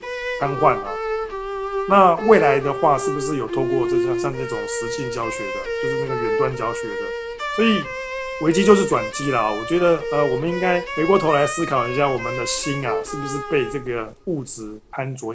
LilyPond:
\new Staff \with { instrumentName = "viola" } { \time 4/4 \tempo 4 = 138 b'4 g'4 a'4 g'4~ | g'4 a'4 g'2 | f'2 ais'2 | c''4 ais'4 a'4 ais'4~ |
ais'4 d''4 c''4. ais'8~ | ais'8 c''8 d''2 ais'4 | b'4 cis''4 dis''4 cis''4 | c''4 cis''8 a'8 gis'2 | }